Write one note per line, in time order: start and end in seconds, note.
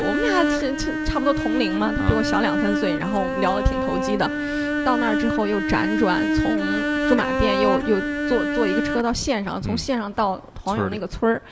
0.00 0.60 D4
0.61 1.80 D#4
1.80 3.00 D4
3.01 4.20 C4
4.20 5.40 D4
5.40 6.58 D#4
6.58 7.18 D4
7.21 7.81 C4
7.81 9.01 D4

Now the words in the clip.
我们俩是是差不多同龄嘛，他比我小两三岁，然后我们聊得挺投机的。到那儿之后又辗转，从驻马店又又坐坐一个车到县上，从嗯线上到黄勇那个村儿。